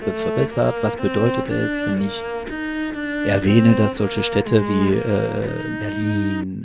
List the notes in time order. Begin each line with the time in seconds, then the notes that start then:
0.00 A3
0.49 A#3
0.98 C4
1.48 D4
1.97 A#3
2.49 D#4
2.94 D4
3.46 C4
3.96 A#3
4.45 G#3
4.92 A#3
5.46 D#4